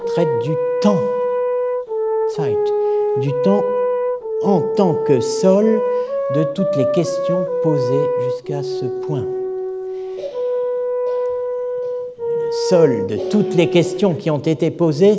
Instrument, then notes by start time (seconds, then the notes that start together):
horn
0.00 A#4
0.46 B4
1.87 A4
2.34 G#4
3.26 B4
4.21 A4
5.60 B4
6.06 C#5
6.57 D5
7.03 C#5
7.47 B4
8.44 F#4
10.31 B4
12.18 A#4
13.12 F#4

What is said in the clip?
traite du temps, Zeit, du temps en tant que sol de toutes les questions posées jusqu'à ce point. Le sol de toutes les questions qui ont été posées,